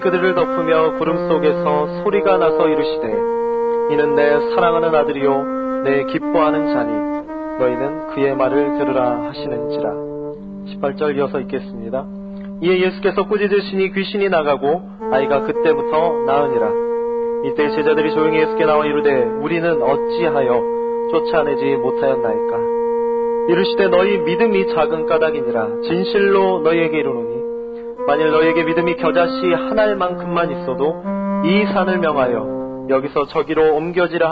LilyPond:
\new Staff \with { instrumentName = "bassoon" } { \time 4/4 \tempo 4 = 58 c'4 f4 dis4 ais4~ | ais4 c'4 d'4 dis'4 | d'4 d4 g2~ | g2~ g8 a8 ais4~ |
ais4 a2 ais4~ | ais1~ | ais2. b4 | c'4 f4 g4 c4 | }